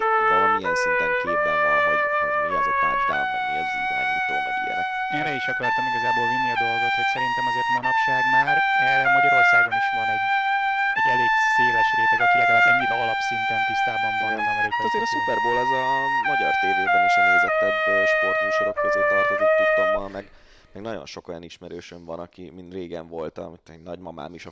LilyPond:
\new Staff \with { instrumentName = "trumpet" } { \time 4/4 \tempo 4 = 96 a'4 b'4 d''2 | cis''4 fis''2.~ | fis''4 a''4. g''4 ais''8~ | ais''8 a''4 g''4 f''4 g''8~ |
g''4. a''2 f''8~ | f''8 g''2~ g''8 gis''8 ais''8~ | ais''2 g''4 f''4 | dis''2 d''4 dis''4 | }